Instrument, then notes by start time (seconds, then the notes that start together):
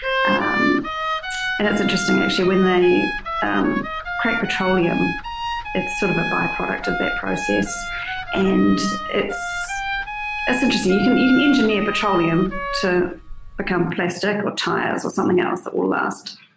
oboe
0.02 C5
0.40 D5
0.83 D#5
1.22 F#5
1.63 F5
2.42 D#5
2.81 G#5
3.24 E5
3.44 D#5
3.63 C#5
3.82 D#5
4.05 F5
4.43 F#5
4.82 G#5
5.23 A#5
5.64 G#5
6.82 F5
7.25 G#5
7.65 F5
8.05 F#5
8.26 F5
8.44 D#5
9.29 F5
9.67 G5
10.05 G#5
10.88 F5
11.68 D#5
12.50 C#5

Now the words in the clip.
Um, and it's interesting actually when they um, crack petroleum, it's sort of a byproduct of that process, and it's it's interesting. You can you can engineer petroleum to become plastic or tires or something else that will last